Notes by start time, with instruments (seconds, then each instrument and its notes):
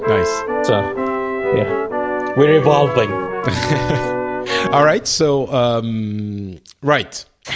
0.00 tuba A3, trombone E4, horn A4, trumpet C5
0.46 tuba B3, trombone D4, trumpet D5
0.71 horn G4
0.95 tuba C4, trombone C4, trumpet E5
1.42 tuba G3, trombone B3
1.66 tuba A3, trombone C#4
1.88 tuba B3, trombone D4, horn F#4, trumpet D5
2.34 tuba G3, trombone G4, horn B4
2.60 tuba E3, trumpet C#5
2.81 tuba C#3, trombone E4
3.07 tuba F#3, trombone C#4, horn A#4
3.31 trombone F#4
3.42 trombone E4
3.52 tuba B2, trombone D4, horn F#4, trumpet B4
4.02 tuba B3
4.45 tuba A#3, trombone C#4, trumpet C#5